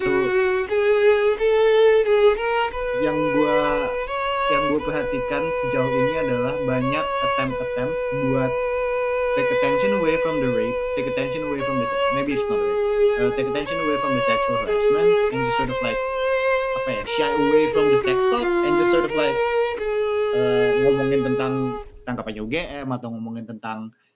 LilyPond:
\new Staff \with { instrumentName = "violin" } { \time 4/4 \tempo 4 = 88 fis'4 gis'4 a'4 gis'8 ais'8 | b'2 cis''4 b'4~ | b'2 cis''4 b'4~ | b'1~ |
b'4 cis''4 gis'2 | cis''4. gis'4 ais'8 c''4~ | c''4 ais'4 gis'8 fis'8 f'4 | ais'4 gis'2. | }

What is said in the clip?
So yang gue yang gue perhatikan sejauh ini adalah banyak attempt-attempt buat take attention away from the rape, take attention away from this, maybe it's not a rape, uh, take attention away from the sexual harassment, and just sort of like apa ya, shy away from the sex talk, and just sort of like uh, ngomongin tentang tangkapannya UGM atau ngomongin tentang